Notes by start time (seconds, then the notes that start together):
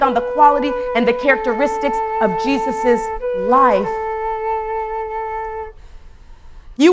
0.00 B4
1.28 A4
3.20 B4
3.83 A4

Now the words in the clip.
on the quality and the characteristics of Jesus' life. You